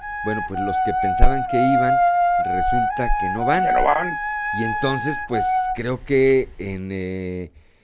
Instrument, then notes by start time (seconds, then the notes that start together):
flute
0.00 G#5
0.51 F#5
1.46 F5
2.42 F#5
2.89 G#5
3.37 F#5
3.84 G#5
5.30 F#5